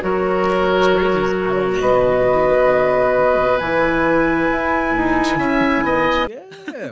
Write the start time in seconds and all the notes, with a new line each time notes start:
0.00 F#3 F#4 A#4 C#5
1.79 B3 B4 D#5
3.57 E3 E4 G#5
4.50 E4
4.96 D#4
5.38 C#4 E5
5.83 B3 D#5